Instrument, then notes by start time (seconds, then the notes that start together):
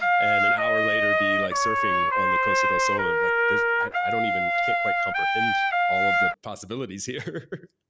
trumpet
0.00 F5
0.57 D#5
1.50 C#5
2.11 C5
2.98 A#4
3.93 F5
5.14 G5
5.71 F5